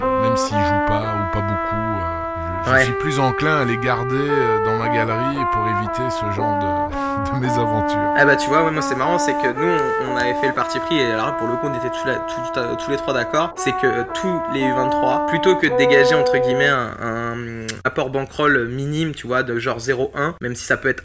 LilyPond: \new Staff \with { instrumentName = "trombone" } { \time 4/4 \tempo 4 = 115 c'4 d'4 e'2~ | e'4~ e'16 g'2~ g'8.~ | g'16 a'4 d'8 e'8 f'4 e'8.~ | e'16 d'4 cis'4 d'4.~ d'16~ |
d'8. cis'8 d'4 a'4 d'8.~ | d'16 e'2.~ e'8.~ | e'2 fis'4 e'4 | d'2 b2 | }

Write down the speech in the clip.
même s'il joue pas ou pas beaucoup, euh, je, je Ouais. suis plus enclin à les garder euh, dans ma galerie pour éviter ce genre de, de mésaventures. Ah bah tu vois, ouais, moi c'est marrant, c'est que nous on, on avait fait le parti pris et alors pour le coup on était tous, la- tout- tout- tous les trois d'accord, c'est que euh, tous les U23, plutôt que de dégager entre guillemets un, un apport bankroll minime, tu vois, de genre 0,1, même si ça peut être